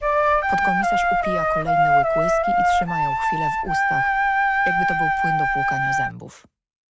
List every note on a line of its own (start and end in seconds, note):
0.01 0.42 D5
0.42 0.82 G5
0.83 1.22 F5
1.22 1.63 D#5
1.65 2.03 F5
2.03 2.43 E5
2.43 2.83 F5
2.86 3.66 A5
3.66 6.11 G5